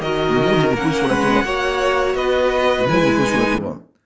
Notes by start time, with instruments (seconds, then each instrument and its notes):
0.00 cello D#3, viola F#4, violin A#4 D#5
0.73 cello A#3, viola C#4, violin F#5
1.08 cello G#3, violin B4
1.43 cello A#3, viola F#4, violin C#5
2.14 cello B3, violin B4 D#5
2.87 cello G#3, viola E4, violin G#5
3.24 viola D#4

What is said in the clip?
le monde il repose sur la Torah. Le monde repose sur la Torah.